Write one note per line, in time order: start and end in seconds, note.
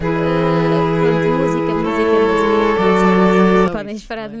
0.00 1.84 E3
0.00 2.78 E4
0.00 1.84 G#4
0.00 1.84 B4
1.84 2.29 A3
1.84 3.68 A4
1.84 2.77 C#5
2.29 2.76 G#3
2.77 3.68 F#3
2.77 3.68 F#4
2.77 3.68 D5